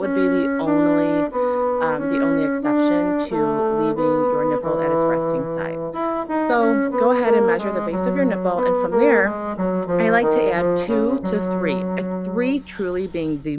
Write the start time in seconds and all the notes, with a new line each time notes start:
0.00 C#4
0.64 D4
1.31 B3
1.97 C#4
2.61 D4
3.30 A3
3.95 B3
4.62 E3
5.92 E4
6.28 D#4
6.58 C#4
6.90 B3
7.24 A#3
7.57 G#3
7.91 F#3
8.54 B3
8.90 A#3
9.23 G#3
9.57 F#3
9.86 F3
10.20 D#3
10.54 F3
10.86 C#3
11.22 F#3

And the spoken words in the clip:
would be the only. Um, the only exception to leaving your nipple at its resting size. So go ahead and measure the base of your nipple, and from there, I like to add two to three, a three truly being the